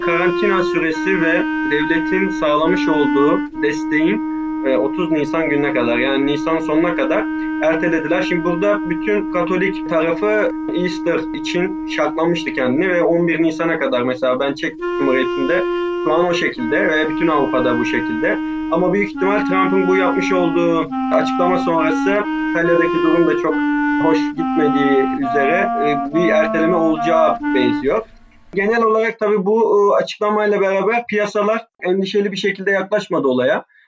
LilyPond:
\new Staff \with { instrumentName = "clarinet" } { \time 4/4 \tempo 4 = 69 f'4 dis'2 d'4 | dis'1~ | dis'1~ | dis'1~ |
dis'4 f'2 dis'4~ | dis'2 cis'2 | c'4 cis'8 dis'8 f'4 d'4 | c'4 ais4 a4 ais8 d'8 | }